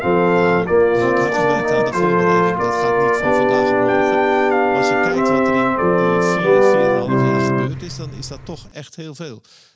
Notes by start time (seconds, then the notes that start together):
0.00 F3 C4 A4 F5
0.66 A#3 F4 D5
0.99 C4
1.32 D4 A#4
1.62 D#4
1.91 F3 F4 A4 C5
2.58 A#3 A#4 D5
3.21 B3 D4 G4
3.87 G5
4.50 F5
5.13 C4 E5
5.75 F3 A4 D5
6.41 G3 B3 G4
6.74 F4
7.05 C3 G3 E4 C5